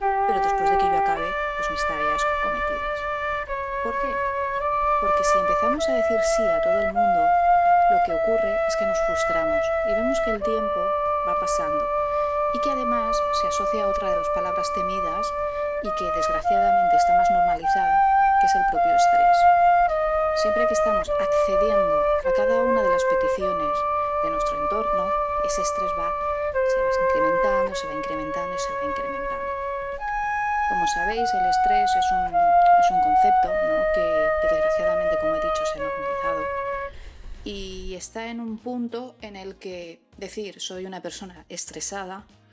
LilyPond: \new Staff \with { instrumentName = "flute" } { \time 4/4 \tempo 4 = 52 g'4 d''2 cis''4 | d''4 e''4 f''4 e''4~ | e''4 d''2.~ | d''4.~ d''16 dis''8 f''4 g''8.~ |
g''16 f''4 dis''4 d''4 c''8.~ | c''16 d''2~ d''8. c''4 | cis''2 gis''4 fis''4 | f''8 fis''8 dis''2 cis''4 | }